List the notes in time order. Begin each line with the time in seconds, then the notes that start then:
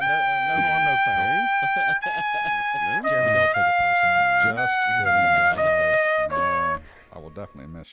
0.00 G5
2.01 G#5
3.03 D#5
3.54 F5
4.56 F#5
5.05 F5
5.56 D#5
6.30 C#5